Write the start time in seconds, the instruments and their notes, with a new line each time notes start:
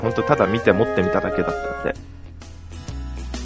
0.00 tuba A#3, viola A#4, flute C5, clarinet G5
0.34 flute C#5
0.63 tuba C4, viola G#4, flute D#5, clarinet G#5
0.98 tuba G#3
1.28 tuba C#4, clarinet F5
1.60 flute C#5